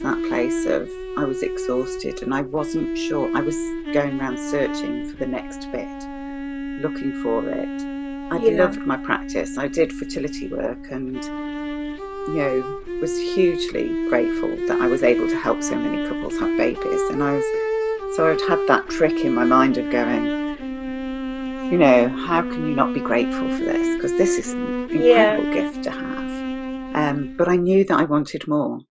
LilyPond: \new Staff \with { instrumentName = "viola" } { \time 4/4 \tempo 4 = 70 e'4 fis'2 e'4~ | e'8 d'16 cis'16 d'4 cis'2~ | cis'1~ | cis'4 d'4 g'4 f'4 |
e'4 f'8 e'8 d'4 e'8 g'8 | a'4 g'4 e'4 d'4 | c'2 b4 c'8 e'8 | f'8 b8 e'8 d'8 c'2 | }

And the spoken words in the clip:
that place of I was exhausted and I wasn't sure. I was going around searching for the next bit looking for it. I yeah. loved my practice. I did fertility work and, you know, was hugely grateful that I was able to help so many couples have babies. And I was, so I'd had that trick in my mind of going, you know, how can you not be grateful for this? Because this is an incredible yeah. gift to have. Um, but I knew that I wanted more.